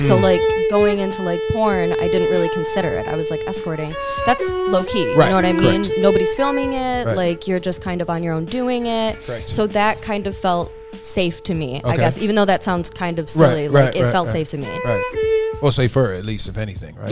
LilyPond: \new Staff \with { instrumentName = "violin" } { \time 4/4 \tempo 4 = 123 a'4. gis'8 a'2~ | a'1 | cis''4 fis'4 b'4 e'4 | a'4 b'4 a'2~ |
a'1~ | a'1~ | a'1~ | a'2 b'4 a'4 | }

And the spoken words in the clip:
So like going into like porn, I didn't really consider it. I was like escorting. That's low key. Right, You know what I mean? correct. Nobody's filming it. Right. Like you're just kind of on your own doing it. Correct. So that kind of felt safe to me. I Okay. guess, even though that sounds kind of silly, Right, like right, it right, felt right. safe to me. Right. Well, safer at least, if anything, right?